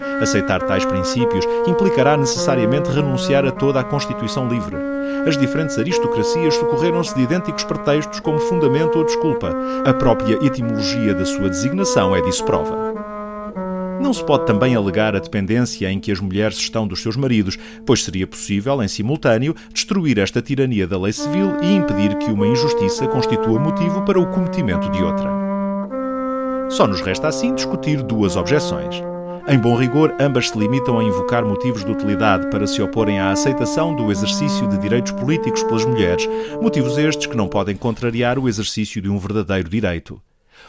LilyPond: \new Staff \with { instrumentName = "bassoon" } { \time 4/4 \tempo 4 = 51 cis'8 c'8 ais4 f8 fis8 gis4 | cis'4 ais4 gis4 ais4 | c'4 cis'4 b8 a8 gis8 fis8 | e4 a2.~ |
a2 d'4 ais8 a8 | g8 fis8 g4 c'4 c4 | f4 f'4 b4 cis'4 | d'4 g4 a4 d4 | }